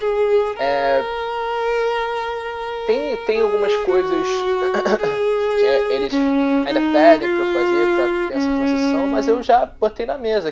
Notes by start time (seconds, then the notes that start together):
0.00 G#4
0.56 A#4
3.33 G#4
3.88 F#4
4.98 G#4
6.11 C#4
6.69 D#4
7.21 F4
8.32 C#4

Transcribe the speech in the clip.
É, tem, tem algumas coisas que é, eles ainda pedem para eu fazer para ter essa transição, mas eu já botei na mesa